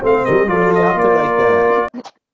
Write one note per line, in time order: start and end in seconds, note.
0.00 0.26 A3
0.00 0.47 C4
0.00 0.24 C5
0.00 0.25 F5
0.25 0.47 G3
0.25 0.48 A#4
0.25 0.48 D#5
0.47 0.94 F3
0.47 1.88 F4
0.47 0.95 A4
0.47 0.72 D5
0.74 0.98 D#5
0.94 1.88 A#3
0.94 1.88 A#4
0.94 1.88 D5